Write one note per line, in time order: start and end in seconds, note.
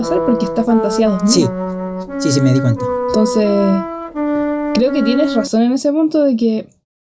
0.00 0.66 E3
0.66 1.01 A3
1.04 1.39 G#3
1.39 2.07 F#3
2.07 2.75 C#4
2.75 3.42 B3
3.42 4.11 E4
4.14 4.83 D4
4.84 5.47 C#4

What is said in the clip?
hacer porque está Fantasía 2000. Sí, sí, sí, me di cuenta. Entonces, creo que tienes razón en ese punto de que